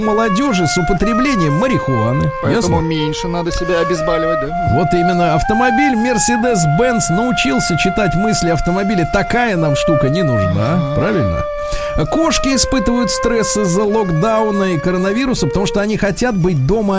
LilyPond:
\new Staff \with { instrumentName = "flute" } { \time 4/4 \tempo 4 = 121 cis''4 f''4 dis''8 cis''8 c''4~ | c''4 ais'2 cis''4 | dis''4 f''2 g''4 | gis''4 f''2.~ |
f''2.~ f''16 d''8.~ | d''16 dis''4 d''2~ d''8.~ | d''16 dis''4 c''2~ c''8. | cis''2. ais'4 | }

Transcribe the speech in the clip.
молодежи с употреблением марихуаны. Поэтому Ясно? меньше надо себя обезболивать, да? Вот именно автомобиль Mercedes-Benz научился читать мысли автомобиля. Такая нам штука не нужна, ага. правильно? Кошки испытывают стресс из-за локдауна и коронавируса, потому что они хотят быть дома